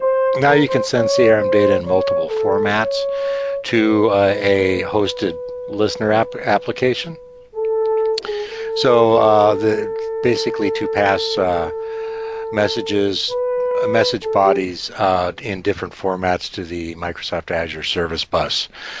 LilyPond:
\new Staff \with { instrumentName = "horn" } { \time 4/4 \tempo 4 = 131 c''4 ais'8 c''8 cis''4 c''4 | cis''4 a'4 cis''2 | b'1~ | b'1~ |
b'8 a'4. gis'8 a'4.~ | a'1~ | a'1~ | a'4 b'2 a'8 g'8 | }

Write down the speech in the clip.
Now you can send CRM data in multiple formats to uh, a hosted listener app- application. So uh, the basically to pass uh, messages, message bodies uh, in different formats to the Microsoft Azure Service Bus